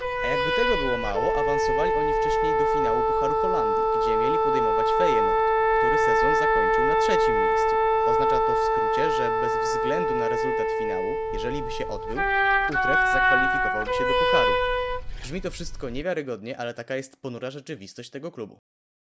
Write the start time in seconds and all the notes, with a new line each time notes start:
0.00 B4
1.14 A4
12.15 G4
12.72 F#4
13.86 B4